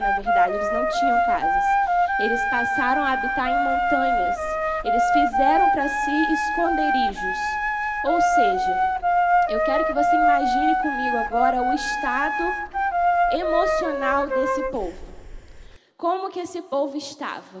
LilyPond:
\new Staff \with { instrumentName = "flute" } { \time 4/4 \tempo 4 = 130 g''8 f''8 dis''4 f''4 g''4 | f''8 g''2. f''8~ | f''4. dis''4 f''4 g''8~ | g''8 gis''2 g''4 gis''8~ |
gis''4. f''4 fis''4 f''8~ | f''8 dis''4 f''4 fis''4 gis''8~ | gis''8 f''8 fis''8 gis''2 g''8 | f''4 dis''4 cis''4 c''4 | }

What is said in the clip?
Na verdade, eles não tinham casas. Eles passaram a habitar em montanhas. Eles fizeram para si esconderijos. Ou seja, eu quero que você imagine comigo agora o estado emocional desse povo. Como que esse povo estava?